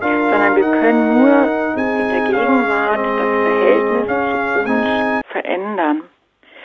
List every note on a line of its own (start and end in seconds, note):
0.00 0.57 D4
0.00 0.59 F4
0.00 1.74 A#4
0.00 0.58 F5
0.57 1.73 D#4
0.57 2.33 D#4
0.57 1.76 F#5
1.74 2.34 C4
1.74 5.21 G#4
1.74 2.32 G#5
2.32 2.90 C#4
2.32 2.92 C#4
2.32 2.88 F5
2.88 4.07 G#3
2.88 4.07 C4
2.88 4.05 D#5
4.07 4.65 C#4
4.07 4.65 F5
4.65 5.21 C4
4.65 5.21 D#4
4.65 5.21 G#5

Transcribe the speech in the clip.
sondern wir können nur in der Gegenwart das Verhältnis zu uns verändern,